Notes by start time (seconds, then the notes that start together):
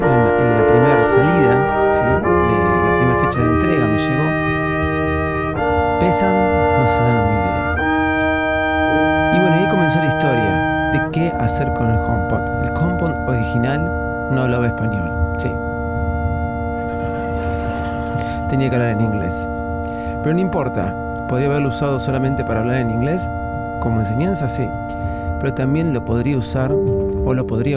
0.00 A#3 D4 F4 A#4
0.56 A3
1.09 G3 G4
1.67 D#4
2.22 F3 F4 G#4 D5
3.33 D#3 G4 A#4 D#5
5.55 A#3 D4 F5
7.76 D#4 G5
8.90 D#3
11.10 A#3 D4 F5
26.67 G3